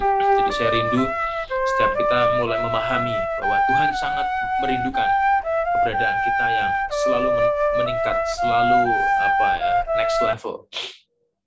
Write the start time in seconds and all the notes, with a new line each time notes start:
0.00 G4
0.49 D5
0.96 E5
1.49 C5
1.94 D5
2.46 E5
3.42 G5
3.91 F#5
4.93 G5
5.43 E5
5.64 F5
5.92 G5
6.90 D5
7.85 E5
8.37 F5
8.84 G5
9.59 F5
9.86 E5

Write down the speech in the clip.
Jadi saya rindu setiap kita mulai memahami bahwa Tuhan sangat merindukan keberadaan kita yang selalu meningkat, selalu apa ya, next level.